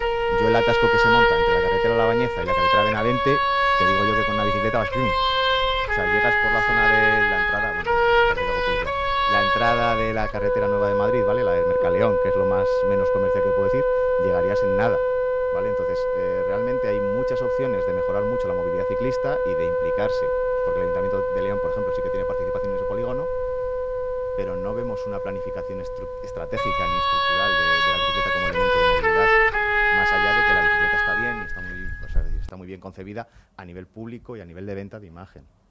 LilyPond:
\new Staff \with { instrumentName = "oboe" } { \time 4/4 \tempo 4 = 61 ais'2~ ais'8 c''8 cis''4~ | cis''4 c''4 gis'2 | ais'8 b'8 cis''4. b'4.~ | b'1~ |
b'1~ | b'1~ | b'2. cis''4~ | cis''4 b'8 a'8 gis'2 | }